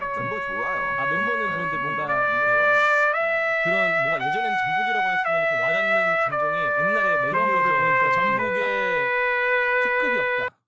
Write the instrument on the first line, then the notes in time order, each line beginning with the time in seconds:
trumpet
0.00 C#5
2.08 D5
3.13 E5
4.20 F#5
5.25 E5
6.30 D5
7.33 C5
8.38 B4